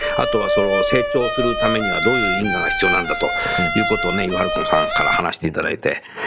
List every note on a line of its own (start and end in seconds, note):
0.00 1.20 D5
1.20 1.80 D#5
1.80 2.42 F5
2.43 3.04 G5
3.04 4.27 F5
4.30 4.90 D#5
4.90 5.21 F5